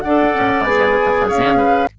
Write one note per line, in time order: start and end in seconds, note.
0.00 0.34 D4
0.00 1.27 D5
0.00 0.62 F#5
0.07 0.65 A4
0.34 0.63 C#4
0.63 1.26 B3
0.63 1.87 G#4
0.63 1.27 G#5
1.27 1.87 C#4
1.27 1.57 C#5
1.27 1.87 F5
1.57 1.87 B4